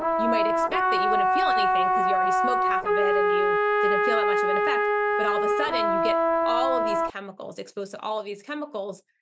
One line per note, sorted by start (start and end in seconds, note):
0.00 0.71 E4
0.72 2.83 F#4
2.85 5.67 G#4
5.69 7.10 E4